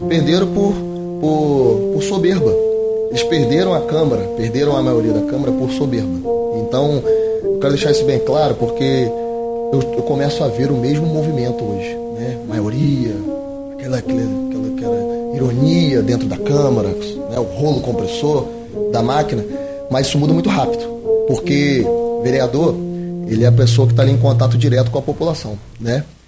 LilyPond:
\new Staff \with { instrumentName = "tuba" } { \time 4/4 \tempo 4 = 77 f2 g4 a4 | ais2 dis'8 d'8 c'4 | ais4 a8 g8 a4 ais4~ | ais1 |
dis'4 cis'4 c'4 ais4 | c'4 gis4 cis'4 ais4 | gis4 cis'4 c'8 ais8 a8 f8 | ais4 f4 ais,2 | }